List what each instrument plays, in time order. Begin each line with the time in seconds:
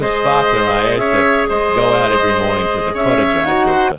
0.00 bassoon G#3, clarinet G#4, oboe C5, flute D#5
0.96 bassoon C#4, oboe C#5, flute E5
1.48 bassoon G#3, oboe C5, flute D#5
2.93 bassoon C#4, oboe C#5, flute E5
3.44 bassoon D#4, clarinet F#4, flute F#5
3.66 oboe C5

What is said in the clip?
a sparkler. I used to go out every morning to the cottage I had built for